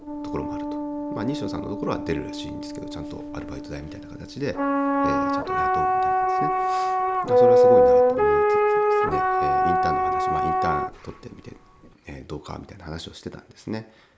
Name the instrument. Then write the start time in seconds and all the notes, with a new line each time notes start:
trombone
0.00 D4
4.54 C#4
5.45 F#4
7.26 B3
8.17 G#4
9.10 F#4